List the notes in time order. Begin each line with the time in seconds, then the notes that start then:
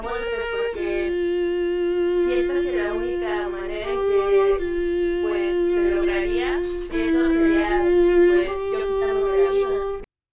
0.03 A#4
0.75 F4
3.83 G4
4.58 F4
6.91 E4
7.68 F4
8.46 G4